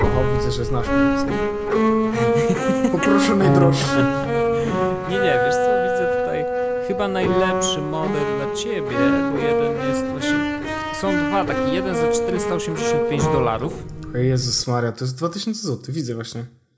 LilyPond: \new Staff \with { instrumentName = "double bass" } { \time 4/4 \tempo 4 = 141 gis2 cis'4 gis4 | a4 ais4 c'4 cis'4 | cis4 cis'4 ais4 fis4 | b1~ |
b4 fis2 gis4~ | gis4 cis'4 ais4 c'4 | d'4 dis'4 d'4 c'4 | ais4 gis4 ais4 dis4 | }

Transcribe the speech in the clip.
Oho, widzę, że znasz mnie mocno. Poproszę najdroższy. nie, nie, wiesz co, widzę tutaj chyba najlepszy model dla ciebie, bo jeden jest właśnie. Są dwa takie. Jeden za 485 dolarów. Jezus Maria, to jest 2000 zł, widzę właśnie.